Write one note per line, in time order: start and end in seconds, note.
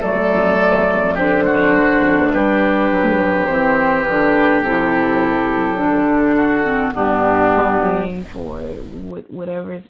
0.00 1.16 F#3
0.00 1.18 A3
0.00 1.14 A4
0.00 1.17 D5
1.14 2.31 D3
1.14 3.48 D4
1.14 1.43 G4
1.14 2.31 C5
1.45 2.31 F#4
2.31 2.91 G3
2.31 6.35 G4
2.31 3.46 B4
2.91 3.48 F#3
3.46 4.06 E3
3.46 4.06 C4
3.46 4.03 C5
4.03 4.62 D3
4.03 4.65 D4
4.03 4.61 B4
4.62 5.75 C3
4.62 5.77 E4
4.62 6.94 A4
5.75 6.90 D3
5.75 6.63 D4
6.35 6.93 F#4
6.63 6.91 C4
6.91 8.11 G2
6.91 8.06 B3
6.91 8.10 D4
6.91 8.10 G4